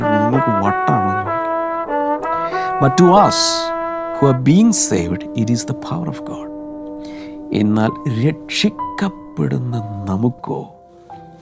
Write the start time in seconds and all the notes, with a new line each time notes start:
0.01 D4
0.34 E4
0.64 F#4
1.26 E4
1.88 D4
2.22 E4
2.51 F#4
3.17 E4
4.40 D4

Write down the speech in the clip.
നിങ്ങൾക്ക് വട്ടാണോ എന്ന് ചോദിക്കും. But to us who are being saved it is the power of God എന്നാൽ രക്ഷിക്കപ്പെടുന്ന നമുക്കോ?